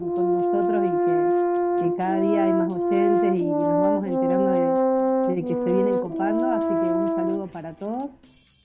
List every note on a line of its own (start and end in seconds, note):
0.00 2.02 F4
2.03 2.70 E4
2.70 3.38 F4
3.39 4.03 D4
4.03 5.38 C4
5.40 6.07 B3
6.09 7.43 E4